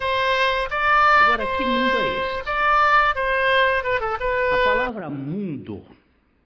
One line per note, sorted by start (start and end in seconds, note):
0.00 0.69 C5
0.70 1.38 D5
1.38 2.43 C5
2.46 3.15 D5
3.15 3.83 C5
3.83 4.00 B4
4.00 4.17 A4
4.20 4.89 B4